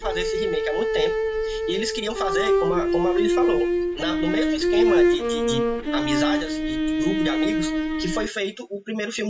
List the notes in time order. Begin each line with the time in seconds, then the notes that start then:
0.01 A4
2.15 G4
2.73 F4
3.98 D#4
4.60 F4
5.19 A#3
5.85 D4
6.43 D#4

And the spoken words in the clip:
fazer esse remake há muito tempo. E eles queriam fazer, como a, como a Luiz falou, na- no mesmo esquema de, de, de amizade, assim, de, de grupo de amigos, que foi feito o primeiro filme